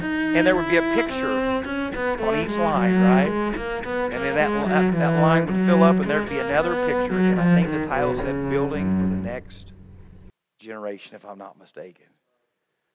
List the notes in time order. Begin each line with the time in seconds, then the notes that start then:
0.00 D#4
0.55 E4
1.09 C4
1.64 C#4
1.95 B3
2.18 A3
2.46 G#3
2.73 F#3
3.25 G#3
3.56 A#3
3.84 B3
4.12 A#3
4.38 G#3
4.65 F#3
4.92 E3
5.48 F#3
6.04 G#3
6.27 A#3
6.56 B3
7.10 F#3
7.36 F3
7.65 D#3
7.90 B2
8.22 C#3
8.74 F#2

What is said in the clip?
and there would be a picture on each line, right? And then that, that, that line would fill up, and there'd be another picture. And I think the title said Building for the Next Generation, if I'm not mistaken.